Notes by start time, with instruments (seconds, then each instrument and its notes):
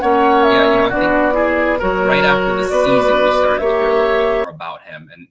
0.00 bassoon A#3, clarinet C#4, oboe C#5, flute F#5
0.43 flute E5
0.88 bassoon B3, clarinet D4, oboe F#4, flute D5
1.32 clarinet E4, oboe G#4
1.78 bassoon F#3, clarinet F#4, oboe A#4, flute C#5
2.69 bassoon B3, oboe B4, flute D5
3.58 bassoon A#3, clarinet G4, oboe C#5, flute E5